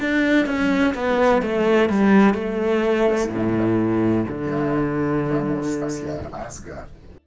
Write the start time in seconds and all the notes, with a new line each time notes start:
0.00 D4
0.46 C#4
0.94 B3
1.42 A3
1.89 G3
2.34 A3
3.29 A2
4.28 D3